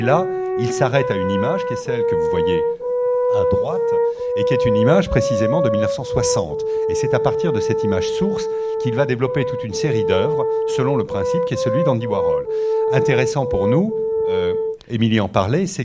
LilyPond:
\new Staff \with { instrumentName = "horn" } { \time 4/4 \tempo 4 = 130 fis'2 b'2 | ais'2 b'2 | ais'4 b'2 cis''4~ | cis''4 b'4 a'2~ |
a'1 | b'4 a'2. | b'4 c''4 b'4 a'4~ | a'4 b'4 a'2 | }